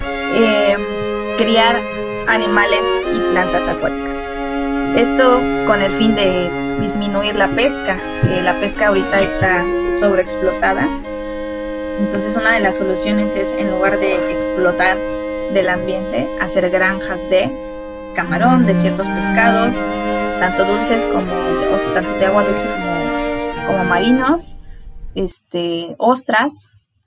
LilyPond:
<<
  \new Staff \with { instrumentName = "violin" } { \time 4/4 \tempo 4 = 79 f''4 dis''2 cis''4 | dis''4 f''2.~ | f''2 fis''8 gis''4 fis''8~ | fis''8 gis''2.~ gis''8~ |
gis''1~ | gis''1~ | gis''4 g''4 f''2 | dis''4 f''2 g''4 | }
  \new Staff \with { instrumentName = "violin" } { \time 4/4 cis''4 c''2 ais'4 | gis'1~ | gis'2.~ gis'8 cis''8~ | cis''4. c''8 ais'8 c''4.~ |
c''1~ | c''1~ | c''4 ais'8 dis''8 c''4 ais'8 gis'8 | g'4 c''4 ais'2 | }
  \new Staff \with { instrumentName = "viola" } { \time 4/4 gis'2. f'8 fis'8 | f'8 dis'8 cis'2.~ | cis'2~ cis'8 dis'4 cis'8 | dis'8 f'4 dis'8 cis'8 dis'4.~ |
dis'1~ | dis'1 | c'8 d'8 dis'2 d'4 | dis'2 d'4 ais4 | }
  \new Staff \with { instrumentName = "cello" } { \time 4/4 cis'4 gis2 ais4 | c'4 cis'2 cis4~ | cis4. cis'4 c'4 ais8~ | ais8 gis2.~ gis8~ |
gis1~ | gis1 | f4 g4 gis4 ais4 | c'8 ais8 gis4 ais4 dis4 | }
>>